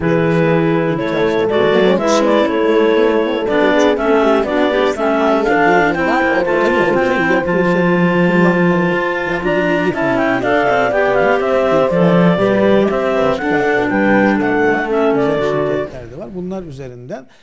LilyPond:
<<
  \new Staff \with { instrumentName = "clarinet" } { \time 4/4 \tempo 4 = 121 b'2 cis''4 d''4 | e''8 d''8 cis''2 d''4 | e''4 d''4 e''4 f''4 | g''4 a''4 g''4 a''4~ |
a''2. ais''4 | a''8 g''8 f''4 g''8 f''8 e''4 | d''2 e''4 fis''4 | g''4 fis''4 e''8 d''4. | }
  \new Staff \with { instrumentName = "horn" } { \time 4/4 gis'2 a'2 | b'4 a'2~ a'8 gis'8 | a'8 g'8 fis'8 d'8 a'2 | c''1~ |
c''2. d''4 | e''4 d''2 c''4~ | c''4 b'4 c''8 b'8 a'4 | b'4 a'2. | }
  \new Staff \with { instrumentName = "clarinet" } { \time 4/4 e'2. fis'4 | e'2. d'4 | cis'4 d'8 g'8 cis'4 d'4 | e'4 f'4. e'8 f'4~ |
f'1 | e'4 a'4 g'2 | a'4 g'2 d'4~ | d'2 cis'4 fis'4 | }
  \new Staff \with { instrumentName = "cello" } { \time 4/4 e2 a4 gis8 fis8 | gis4 a2 b4 | a4 b4 a4 d'4 | c'8 ais8 a8 ais8 c'4 f4~ |
f2 f'4 d'4 | cis'4 d'8 c'8 b4 c'4 | f4 g4 c'4 d'4 | g4 a2 d4 | }
>>